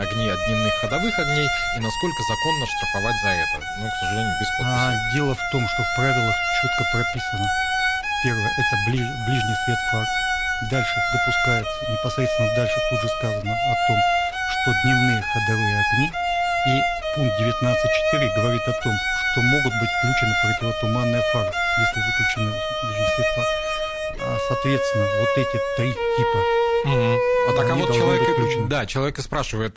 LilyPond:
\new Staff \with { instrumentName = "violin" } { \time 4/4 \tempo 4 = 67 dis''4 f''4 ais''4 gis''4 | fis''2 f''2 | fis''4 gis''4 fis''2 | f''4 dis''2 f''4 |
fis''4 gis''4 f''4 dis''4~ | dis''4 fis''4 f''4 dis''4 | f''8 fis''8 dis''2 cis''4~ | cis''4 ais'4 b'4 ais'4 | }